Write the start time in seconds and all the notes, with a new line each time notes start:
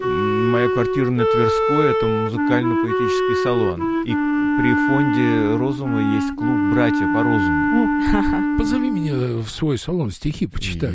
0.00 F#4
1.16 A4
2.32 D4
2.60 E4
2.86 F#4
3.76 E4
4.05 D4
5.79 C#4
6.35 D4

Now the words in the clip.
моя квартира на Тверской, это музыкально-поэтический салон. И при фонде Розума есть клуб «Братья по Розуму». Позови меня в свой салон стихи почитать.